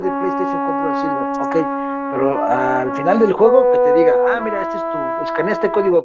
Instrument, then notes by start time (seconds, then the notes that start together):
trombone
0.00 C#4
2.32 D4
2.83 C#4
3.40 B3
4.38 E4